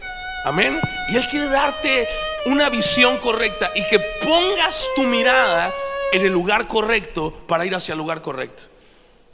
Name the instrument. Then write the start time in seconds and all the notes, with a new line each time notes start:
violin
0.00 F#5
1.60 D#5
2.40 D5
3.21 D#5
4.80 C5
5.61 C#5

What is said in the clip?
Amén. Y Él quiere darte una visión correcta y que pongas tu mirada en el lugar correcto para ir hacia el lugar correcto.